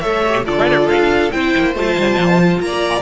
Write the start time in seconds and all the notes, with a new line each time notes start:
0.00 A3 A4 C#5 E5
0.28 G4
0.45 D3 F4 A4 D5
0.88 D4 F5
1.31 C4 E4 C5 G5
1.57 A#3
1.74 A3 F4 A5
1.98 G3
2.16 F3
2.59 A#3 D5 A#5